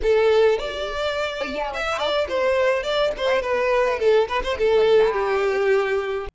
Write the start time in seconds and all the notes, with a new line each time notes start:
0.02 A4
0.58 D5
1.73 E5
1.98 D5
2.28 C5
2.83 D5
3.17 C5
3.42 B4
3.99 A4
4.28 B4
4.43 C5
4.58 A4
5.13 G4